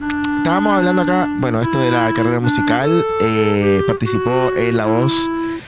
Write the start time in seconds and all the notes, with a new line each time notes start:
0.00 D4
1.60 E4
2.39 D4
2.80 A4
3.58 G4
4.03 F#4
4.80 E4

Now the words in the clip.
estábamos hablando acá, bueno, esto de la carrera musical, eh, participó en La Voz